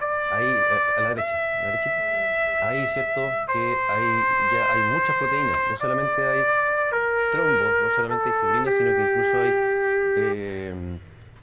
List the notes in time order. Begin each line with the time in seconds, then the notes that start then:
0.00 D5
1.17 E5
3.48 C5
5.80 D5
6.91 A#4
8.09 A4
8.66 G4